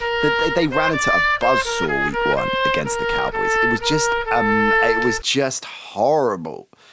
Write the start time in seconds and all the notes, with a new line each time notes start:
0.00 A#4
0.71 C5
0.92 D5
1.40 C5
1.64 A#4
1.87 G#4
2.13 A#4
2.36 C5
2.85 A#4
3.32 A4
3.80 A#4
4.25 A4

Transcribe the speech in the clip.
they, they ran into a buzzsaw week one against the Cowboys. It was just um, it was just horrible